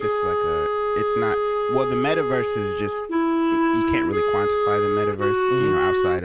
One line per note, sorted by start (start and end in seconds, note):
0.00 3.09 G#4
3.09 4.11 E4
4.11 5.14 G#4
5.18 6.19 F#4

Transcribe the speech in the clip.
just like a. It's not. Well, the metaverse is just. You can't really quantify the metaverse, you know, outside